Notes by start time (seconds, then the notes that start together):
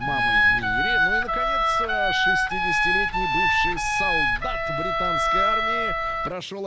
0.00 G#5
0.62 F#5
1.27 E5
1.87 F#5
2.50 G#5
3.12 A5
3.76 G#5
4.40 E5